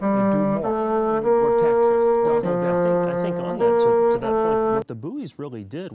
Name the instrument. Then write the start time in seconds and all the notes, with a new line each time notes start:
bassoon
0.00 G3
0.62 A3
1.23 A#3
2.43 F3
3.58 A#3
4.22 A3